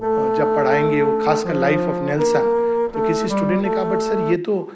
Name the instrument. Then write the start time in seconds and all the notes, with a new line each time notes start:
bassoon
0.00 A3
1.43 F3
2.16 A#3
2.93 A3
3.28 G3
3.62 A3